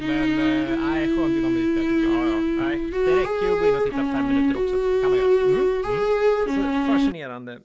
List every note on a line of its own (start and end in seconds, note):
0.00 0.65 D#4
0.66 2.92 E4
2.92 3.24 F#4
3.24 3.89 G#4
3.91 4.54 C#4
4.54 5.83 F#4
5.83 6.46 G#4
6.46 7.10 C#4